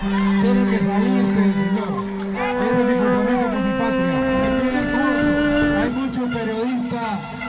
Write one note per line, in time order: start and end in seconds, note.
0.01 2.35 G3
2.35 3.52 B3
3.52 4.70 C4
4.73 5.88 D4